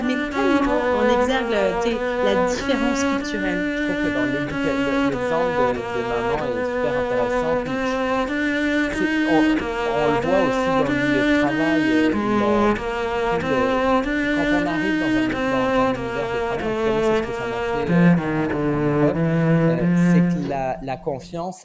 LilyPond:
\new Staff \with { instrumentName = "cello" } { \time 4/4 \tempo 4 = 94 d'8 cis'8 b4 ais4 b4 | cis'4 d'2 cis'4 | b4 ais4 b2 | c'4 d'4 dis'4 ais4 |
c'4 d'4 dis'4 gis4 | ais4 c'4 d'4 dis'4 | c'4 ais4 a4 ais4 | f8 dis8 d4 e4 f4 | }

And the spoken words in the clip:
met tellement en exergue la différence culturelle. Je trouve que dans l'exemple de, des mamans est super intéressant. Puis, on le voit aussi dans le milieu de travail, euh, tout le, quand on arrive dans un, dans un univers de travail, en tout cas moi c'est ce que ça m'a fait euh, en, Europe, euh, c'est que la, confiance,